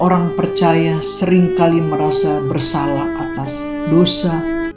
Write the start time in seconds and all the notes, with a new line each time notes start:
0.00 G4
1.31 F#4
1.69 G4
2.57 E4
3.44 D4
4.29 E4